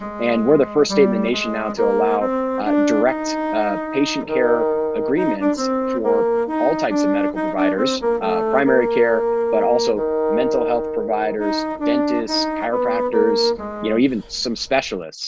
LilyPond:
\new Staff \with { instrumentName = "bassoon" } { \time 4/4 \tempo 4 = 137 gis2 g4 gis4 | ais4 c'4 d'4 dis'4~ | dis'4.~ dis'16 dis2 dis'16~ | dis'16 d'8 c'4 ais4 dis'4 d'16~ |
d'8. dis'8 d'8 c'8 ais8 a4 ais16~ | ais2~ ais8. dis4~ dis16~ | dis2 dis'4 d'4 | dis'4 b4 ais4 gis4 | }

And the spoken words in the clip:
And we're the first state in the nation now to allow uh, direct uh, patient care agreements for all types of medical providers, uh, primary care, but also mental health providers, dentists, chiropractors, you know, even some specialists.